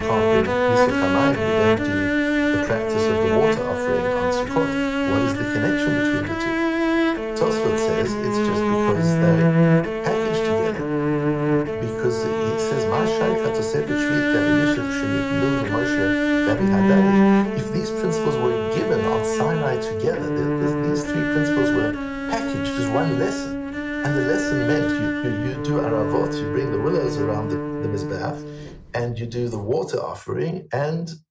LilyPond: \new Staff \with { instrumentName = "cello" } { \time 4/4 \tempo 4 = 67 a8 b8 cis'8 a8 d'4 a4 | b4 cis'4 d'4 e'4 | a4 gis4 e4 a4 | d4 a2~ a8 d'8~ |
d'8 cis'4 d'4 g4 a8~ | a2~ a8 d4 d'8~ | d'8 cis'2 d'4.~ | d'8 d2.~ d8 | }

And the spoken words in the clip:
can't bring Nisuch Hamayim, we don't do the practice of the water offering on Sukkot? What is the connection between the two? Tosfot says it's just because they're packaged together because he says, If these principles were given on Sinai together, these three principles were packaged as one lesson. And the lesson meant you, you, you do aravot, you bring the willows around the, the Mizbeach, and you do the water offering, and